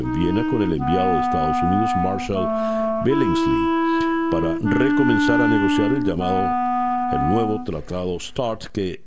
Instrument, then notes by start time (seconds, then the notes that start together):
clarinet
0.00 D#4
0.76 B3
2.31 A3
3.07 E4
4.61 D4
6.15 B3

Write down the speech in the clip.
en Viena con el enviado de Estados Unidos, Marshall Billingsley, para recomenzar a negociar el llamado el nuevo tratado START que